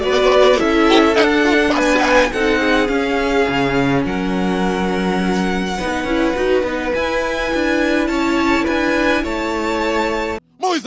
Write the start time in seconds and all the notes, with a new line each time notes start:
0.00 B3 F#4 B4 D5
0.57 C#4 E4 A4 E5
1.15 D4 F#5
1.71 B3 B4 G#5
2.32 C4 D#4 A4 F#5
2.60 G#4
2.87 C#4 F5
3.48 C#3
4.04 F#3 A#4 F#5
5.77 B3 D#4 B4
6.03 C#4 E4
6.35 D#4 F#4
6.62 B3 D#4
6.93 E4 G#5
7.54 D4
8.07 C#4 C#5 A5
8.64 D4 B4 G#5
9.22 A3 C#5 A5